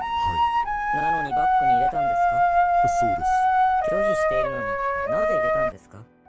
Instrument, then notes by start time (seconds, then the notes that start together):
flute
0.00 A#5
0.64 G#5
1.28 F#5
1.92 F5
3.18 F#5
3.81 D#5
4.43 C#5
5.06 D#5